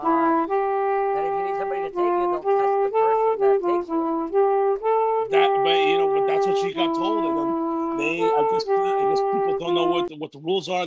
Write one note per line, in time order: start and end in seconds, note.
0.02 0.46 E4
0.46 1.90 G4
1.91 2.39 F4
2.42 2.90 G4
2.90 3.36 A4
3.36 3.59 G4
3.59 3.83 F4
3.85 4.30 E4
4.30 4.78 G4
4.79 5.27 A4
5.27 6.71 G4
6.71 8.15 E4
8.16 8.63 A4
8.63 9.59 G4
9.62 10.08 F4